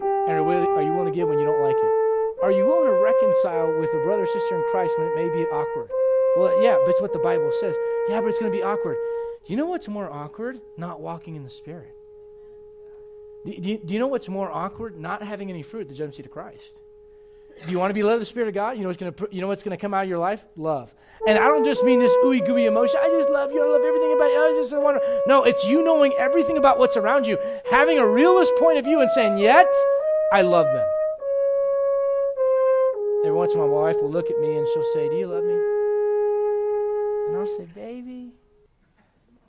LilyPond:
\new Staff \with { instrumentName = "horn" } { \time 4/4 \tempo 4 = 51 g'4 a'4 c''4 ais'4~ | ais'4 c''4 ais'2 | gis'1~ | gis'1~ |
gis'2 a'8 b'8 cis''4 | b'4 cis''2~ cis''8 b'8~ | b'8 e''8 cis''8 dis''4 cis''4 c''8 | gis'4 ais'4 gis'2 | }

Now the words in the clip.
And are, are you willing to give when you don't like it? Are you willing to reconcile with a brother or sister in Christ when it may be awkward? Well, uh, yeah, but it's what the Bible says. Yeah, but it's going to be awkward. You know what's more awkward? Not walking in the Spirit. Do you, do you know what's more awkward? Not having any fruit, the judgment seat of Christ. Do you want to be led of the Spirit of God? You know what's going to you know what's going to come out of your life? Love. And I don't just mean this ooey gooey emotion. I just love you. I love everything about you. I just want to. No, it's you knowing everything about what's around you, having a realist point of view, and saying, "Yet, I love them." Every once in a while, my wife will look at me and she'll say, "Do you love me?" And I'll say, "Baby,